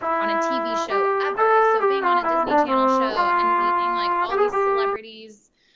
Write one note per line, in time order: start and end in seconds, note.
0.01 0.90 E4
0.90 1.35 G4
1.37 1.80 A4
1.80 2.02 G4
2.02 2.24 F4
2.24 2.46 E4
2.49 2.67 D4
2.67 3.12 C4
3.16 4.29 F4
4.30 4.37 G4
4.37 4.48 G#4
4.52 4.96 G4